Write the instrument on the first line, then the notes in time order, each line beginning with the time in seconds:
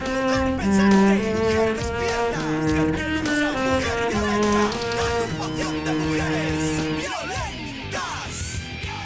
cello
0.00 C4
0.61 G3
1.17 A3
1.75 A#3
2.34 D#3
2.96 D#4
3.24 D4
3.53 C4
3.82 A#3
4.11 G#3
4.70 A#3
5.30 D#3